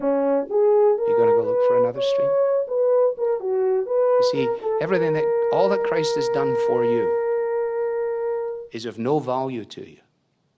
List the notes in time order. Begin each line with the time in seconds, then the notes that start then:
0.00 C#4
0.49 G#4
0.97 A#4
1.43 B4
1.94 C#5
2.67 B4
3.17 A#4
3.40 F#4
3.86 B4
4.34 A#4
4.62 A4
4.83 A#4